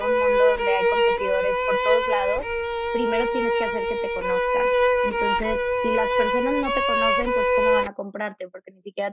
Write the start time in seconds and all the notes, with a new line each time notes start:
0.00 B4
0.57 A#4
1.17 B4
2.41 A#4
4.21 B4
5.11 A#4
5.43 B4
6.63 C#5
7.25 B4